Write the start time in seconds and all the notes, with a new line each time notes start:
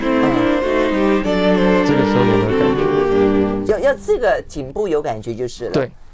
0.00 A3 C4 E4 C5
0.32 A#3 D4
0.61 A3 D#4 F#4
0.91 G3 G4
1.23 F#3 D4 A4 D5
1.55 C5
1.86 G3 A#4
2.17 G4
2.46 D3 C4 F#4 A4
2.76 A#3 G4
3.08 G2 D4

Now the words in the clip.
嗯，这个时候有没有感觉？要要这个颈部有感觉就是了，对，